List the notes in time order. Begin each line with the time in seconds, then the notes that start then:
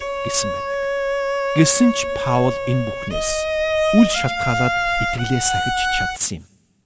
0.00 C#5
3.10 D#5
4.13 F5
5.18 F#5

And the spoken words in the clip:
гэсэн байдаг. Гэсэн ч Паул энэ бүхнээс үл шалтгаалаад итгэлээ сахиж чадсан юм.